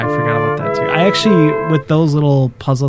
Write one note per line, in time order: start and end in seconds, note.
0.00 0.59 D3
0.00 0.58 F4
0.00 0.61 A4
0.00 0.61 D5
0.58 1.19 G#3
0.58 1.80 E4
0.58 1.22 B4
0.58 1.24 E5
1.21 1.81 A3
1.21 1.84 A4
1.21 1.86 C5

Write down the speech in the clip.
I forgot about that too. I actually with those little puzzle